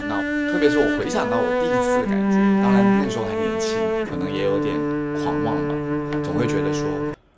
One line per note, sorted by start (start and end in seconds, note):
0.00 1.02 D4
1.03 2.04 B3
2.04 3.04 G3
3.04 4.05 A3
4.09 7.14 D3